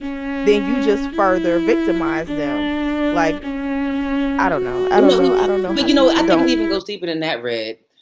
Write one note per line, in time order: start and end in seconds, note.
0.00 1.13 C#4
1.13 2.26 E4
2.27 3.40 D4
3.42 4.52 C#4
4.52 5.66 F#4
5.67 6.79 E4